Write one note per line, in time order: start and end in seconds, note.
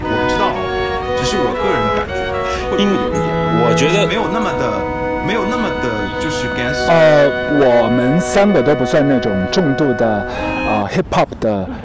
0.00 0.53 B3
0.00 0.51 D#4
0.00 1.04 F#4
0.00 0.54 B4
0.54 1.05 A#3
0.54 1.55 F#4
0.54 1.01 C#5
1.01 1.56 B3
1.01 2.06 B4
1.01 1.52 D#5
1.53 1.81 A#3
1.53 2.07 G#4
1.53 2.05 E5
1.84 2.05 G#3
2.05 2.57 A#3
2.05 3.08 F#4
2.05 2.58 C#5
2.05 2.33 F#5
2.33 2.58 E5
2.59 3.10 B3
2.59 6.60 B4
2.59 3.11 D#5
3.08 4.15 E3
3.08 4.10 G#4
3.08 4.14 E5
4.10 10.36 B3
4.10 6.69 D#4
4.10 10.33 F#5
6.63 10.83 D#5
6.72 10.34 F#4
10.33 10.83 C4
10.33 10.83 D#4
10.33 10.83 G#5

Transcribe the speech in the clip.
我不知道，只是我个人的感觉，会不会有一点？我觉得没有那么的。没有那么的，就是干脆。呃，我们三个都不算那种重度的 啊 hip hop 的